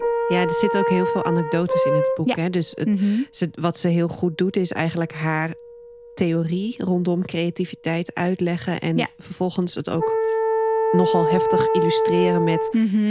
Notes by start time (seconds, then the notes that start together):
0.00 A#4
1.67 C5
2.21 A#4
9.98 A4